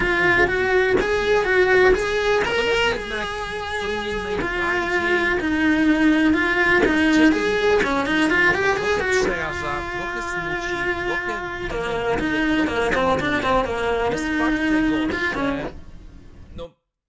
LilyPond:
\new Staff \with { instrumentName = "cello" } { \time 4/4 \tempo 4 = 123 f'4 fis'4 gis'4 fis'4 | gis'4 ais'4 gis'2~ | gis'4 f'2 dis'4~ | dis'4 f'4 dis'4 gis'4 |
cis'8 dis'8 f'8 g'8 gis'8 fis'8 f'4~ | f'1 | ais4 dis'4 ais8 c'8 d'8 c'8 | ais4 dis'2 f'8 cis'8 | }